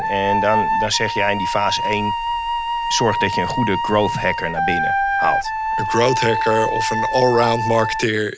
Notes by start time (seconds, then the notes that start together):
0.00 A5
0.91 A#5
4.55 G5
5.43 A5